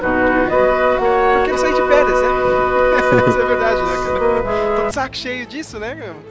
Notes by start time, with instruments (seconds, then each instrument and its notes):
0.00 bassoon B2, clarinet D#4, oboe F#4, flute B4
0.48 bassoon B3, clarinet F#4, oboe B4, flute D#5
0.97 bassoon A#3, flute F#5
1.03 oboe C#5
1.48 bassoon B3, oboe B4, flute D#5
4.18 bassoon A#3
4.44 bassoon G#3, clarinet G#4, flute E5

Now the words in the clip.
Porque, porque eu quero sair de férias, né? Isso é verdade, né, cara? Tô de saco cheio disso, né, meu?